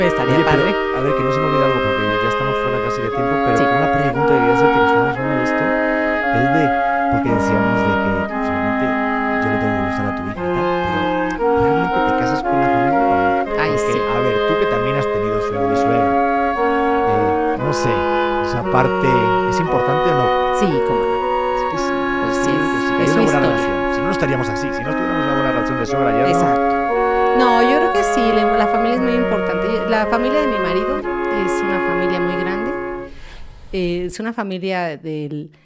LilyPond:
<<
  \new Staff \with { instrumentName = "flute" } { \time 4/4 \tempo 4 = 58 dis''2. f''4 | fis''4 dis''4 f''4 dis''4~ | dis''2 gis''4 fis''4 | f''4 dis''2 f''4 |
fis''4 gis''4 ais''4 fis''4 | ais''4 gis''2.~ | gis''4 f''4 fis''4 f''4 | dis''2 cis''2 | }
  \new Staff \with { instrumentName = "oboe" } { \time 4/4 ais'4 c''2 cis''4 | ais'4 gis'2 ais'4 | gis'2 c''4 ais'4 | gis'8 ais'8 c''2 cis''4~ |
cis''4 b'4 ais'4 dis''4 | cis''1 | dis''4 cis''2.~ | cis''4 c''4 gis'2 | }
  \new Staff \with { instrumentName = "clarinet" } { \time 4/4 g'2 gis'2 | cis'4 dis'4 cis'2 | c'2 f'8 dis'8 cis'8 dis'8 | f'8 fis'8 gis'2. |
cis'8 dis'8 f'4 fis'2~ | fis'4 f'2. | dis'4 gis'4 fis'4 gis'4 | ais'4 gis'8 fis'8 f'2 | }
  \new Staff \with { instrumentName = "bassoon" } { \time 4/4 dis'4 c'4 gis4 cis'4 | ais4 c'4 cis'4 g4 | gis2 f4 ais8 c'8 | cis'4 gis2 cis'4 |
ais4 gis4 fis4 b4 | ais8 b8 cis'2. | c'4 cis'4 ais4 gis4 | fis4 gis4 cis2 | }
>>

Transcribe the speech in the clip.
Estaría Oye, pero, padre. a ver, que no se me olvide algo porque ya estamos fuera casi de tiempo, pero Sí. una pregunta que quería hacerte, que estábamos hablando de esto, es de, porque decíamos de que, pues obviamente, yo le tengo que gustar a tu hija y tal, pero ¿realmente te casas con la familia o no? Ay, porque, sí. a ver, tú que también has tenido suegro y suegra, Mm. eh, no sé, esa parte, ¿es importante o no? Sí, cómo no. Es que sí, ¿no? Pues es que sí, yo creo que sí, que hay una buena historia. relación. Si no, no estaríamos así. Si no estuviéramos una buena relación de suegra yerno, Exacto. No, yo creo que sí, la, familia es muy importante. La familia de mi marido es una familia muy grande. Eh, es una familia del...